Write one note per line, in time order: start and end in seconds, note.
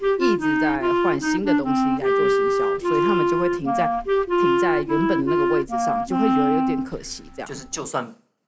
0.00 0.18 G4
0.18 0.37 F4
0.37 0.78 D#4
0.79 1.18 F4
1.18 1.38 D#4
1.43 1.61 D4
1.61 2.00 C4
2.00 2.80 G4
2.80 3.62 F4
3.62 4.03 A#3
4.05 4.25 G4
4.27 4.85 F4
4.85 5.23 E4
5.23 5.64 F4
5.68 6.07 A#3
6.07 6.88 C4